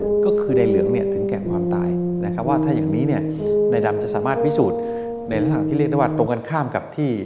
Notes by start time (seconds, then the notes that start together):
0.00 G#3
0.45 G3
1.44 F3
2.40 D#3
3.38 G#3
4.33 A#3
5.31 D#3